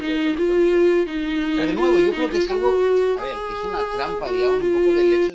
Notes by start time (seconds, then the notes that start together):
0.00 D#4
0.38 F4
1.06 D#4
1.77 F4
2.12 D#4
2.31 F4
2.47 F#4
3.18 G#4
4.26 F#4
4.60 F4